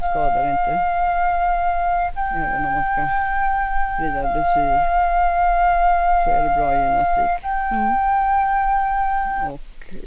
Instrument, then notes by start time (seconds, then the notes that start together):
flute
0.00 F5
2.15 G5
4.22 F5
7.42 G5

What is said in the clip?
skadar inte. Även om man ska rida dressyr så är det bra gymnastik. Mm. Och